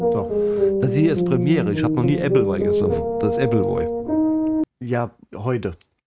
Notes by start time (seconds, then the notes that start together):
0.00 A#3
0.29 G#3
0.57 G3
1.15 F3
1.72 D#3
2.01 F3
2.28 G3
2.59 G#3
2.89 A#3
4.08 D#4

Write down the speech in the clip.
So. Das hier ist Premiere. Ich habe noch nie Appleboy gesoffen. Das ist Appleboy. Ja, heute